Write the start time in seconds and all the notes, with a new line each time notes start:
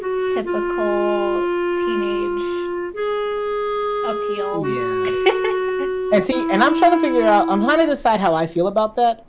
0.00 F#4
0.43 F4
2.94 G#4
4.61 F#4
6.28 E4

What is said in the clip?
typical teenage appeal. Yeah. and see, and I'm trying to figure out. I'm trying to decide how I feel about that